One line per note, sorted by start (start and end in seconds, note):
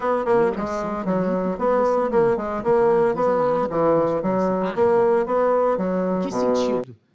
0.00 0.25 B3
0.25 0.51 A#3
0.57 1.05 G#3
1.05 1.57 F#3
1.58 2.11 B3
2.11 2.36 A#3
2.36 2.63 G#3
2.63 3.15 A#3
3.15 3.67 B3
3.70 4.22 E3
4.22 4.75 F#3
4.75 5.26 A#3
5.26 5.77 B3
5.77 6.30 F#3
6.30 6.83 B2